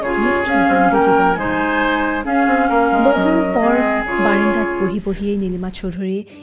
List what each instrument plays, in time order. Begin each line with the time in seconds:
0.00 bassoon C#3, clarinet F4, oboe G#4, flute C#5
0.45 bassoon C#4, clarinet C#4, flute F5
0.68 bassoon C4
0.90 bassoon A#3, oboe A#4, flute G5
1.33 bassoon G#3, clarinet D#4, oboe C5, flute G#5
2.22 clarinet C#4, bassoon C#4, oboe G#4, flute F5
2.46 bassoon C4
2.68 bassoon A#3, oboe A#4
2.91 bassoon G#3
3.13 bassoon F#3, flute D#5
3.61 bassoon G#3, clarinet C4, oboe G#4
4.04 bassoon C#3, clarinet F4, flute C#5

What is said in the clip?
নিষ্ঠুৰ বন্দী জীৱন এটা। বহু পৰ বাৰেণ্ডাত বহি বহিয়েই নীলিমা চৌধুৰীয়ে